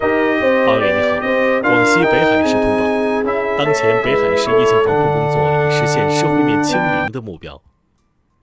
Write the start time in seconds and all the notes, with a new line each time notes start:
0.00 D#4 G4 A#4 D#5
0.40 C4 C5
0.80 B3 D5
1.21 C4 C5 D#5
1.62 D4 F4 A#4 F5
2.02 D#4 G5
2.42 C4 G#4 G#5
3.23 C#4 E4 E5
3.62 A3 A4 C#5
4.04 G#3 E4 B4
4.46 A3 A4 C#5
4.86 D3 D4 F#5
6.29 D4
6.68 B3 B4 G5